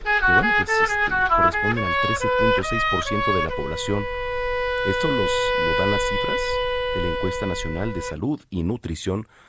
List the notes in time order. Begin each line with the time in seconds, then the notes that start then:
0.05 G#4
0.21 F#4
0.42 G#4
0.67 A4
0.88 G#4
1.10 F#4
1.29 E4
1.52 G#4
1.75 C#5
2.20 B4
2.62 D#5
3.05 C#5
3.49 B4